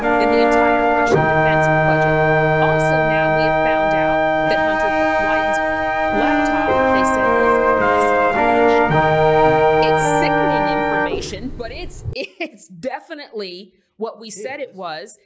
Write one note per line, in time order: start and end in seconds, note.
0.00 1.11 A#3
0.00 1.11 D4
0.00 6.66 A#4
0.00 1.14 F5
1.13 4.46 D#3
1.13 8.35 D#4
1.13 7.80 G5
4.46 6.12 D#4
6.13 6.68 D4
6.66 7.23 C4
6.66 8.33 C5
7.23 7.78 A#3
7.79 8.34 G#3
7.79 8.90 F5
8.35 8.89 A#3
8.35 8.90 D4
8.35 11.13 A#4
8.89 11.11 D#3
8.89 10.02 D#4
8.89 11.12 G5
10.02 11.13 D4